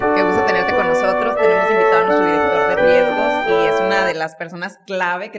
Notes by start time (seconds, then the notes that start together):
0.00 D4 F#4 A4 D5
0.35 C#4
0.71 B3 B4
1.02 D5
1.35 A3 A4 E5
1.73 C#5
2.05 D4 D5 F#5
2.43 C#4
2.75 B3 B4 G5
3.09 D4
3.44 A3 E4 C#5